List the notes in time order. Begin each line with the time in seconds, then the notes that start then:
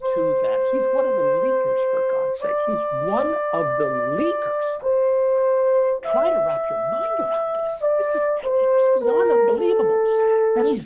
0.00 C5
2.40 D5
4.82 C5
6.04 E5
7.81 D5
8.43 C5
9.01 A#4
9.57 A4